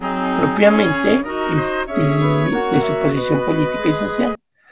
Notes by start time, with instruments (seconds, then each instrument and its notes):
0.00 bassoon F#3, clarinet C4, oboe D#4, flute G#4
0.61 bassoon C#3, clarinet C#4, oboe G#4, flute C#5
1.23 bassoon D#4, clarinet F#4, oboe A#4, flute D#5
1.56 oboe C5
1.86 bassoon C#4, clarinet G#4, oboe C#5, flute E5
2.20 bassoon B3
2.50 bassoon A#3, clarinet F#4, flute F#5
2.81 flute E5
3.13 bassoon B3, oboe B4, flute D#5
3.72 bassoon G#3, clarinet G#4